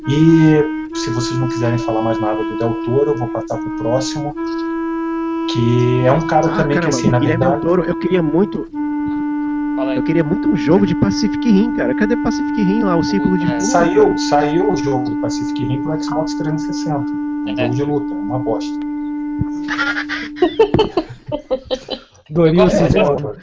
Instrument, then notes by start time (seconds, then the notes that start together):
clarinet
0.00 D#4
0.89 E4
3.48 D#4
4.33 E4
8.70 D4